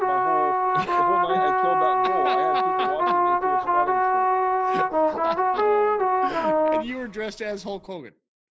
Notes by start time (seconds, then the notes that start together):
0.00 F#4
0.87 F4
1.28 F#4
2.98 F4
3.41 F#4
3.66 F4
3.86 F#4
4.91 D#4
5.16 E4
5.36 F#4
5.57 G#4
5.99 F#4
6.32 E4
6.42 D#4